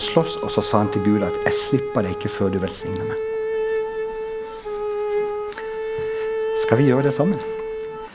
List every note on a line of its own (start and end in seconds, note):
0.00 2.75 G#4
2.79 4.62 A4
4.62 5.54 G#4
5.54 8.08 A4